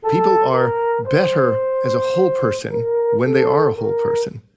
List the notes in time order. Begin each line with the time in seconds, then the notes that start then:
0.02 A4
0.51 A#4
1.05 C5
2.70 A#4
3.23 A4
3.75 A#4